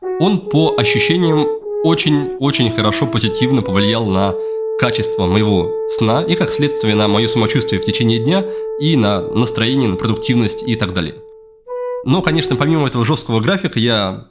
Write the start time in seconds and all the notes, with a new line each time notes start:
0.02 F#4
0.42 G#4
1.20 A4
1.62 G#4
2.01 F#4
2.42 E4
3.23 A4
3.60 B4
4.04 A4
11.66 B4
12.06 F#4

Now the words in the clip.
он по ощущениям очень-очень хорошо позитивно повлиял на качество моего сна и как следствие на мое самочувствие в течение дня и на настроение, на продуктивность и так далее. Но, конечно, помимо этого жесткого графика я